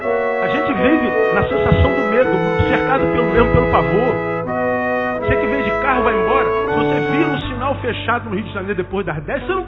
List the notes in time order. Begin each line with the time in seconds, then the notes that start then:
0.00 A#3 F#4 C#5 E5
0.74 B3 B4 D#5
1.12 A3
1.49 G#3 G#4 E5
1.84 F#3
2.20 E3 A4 F#5
2.58 D#3
2.96 E3 G#4 E5
4.44 B3 F#4 D#5
5.15 G#3 E4 E5
5.93 A3 A4 C#5
6.65 D3 D4 F#5
7.03 C#4